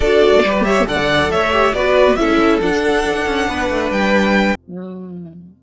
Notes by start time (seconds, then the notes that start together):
0.00 D4 F#4 A4 D5
0.43 G3 G4 B4
0.64 C#5 E5
0.86 D3 A4 D5 F#5
1.29 A3 C#5 E5
1.52 G4
1.73 B3 F#4 B4 D5
2.15 C#4 E4 A4 E5
2.62 D4 F#5
3.26 C#4
3.47 B3 B4
3.69 A3
3.90 G3 G5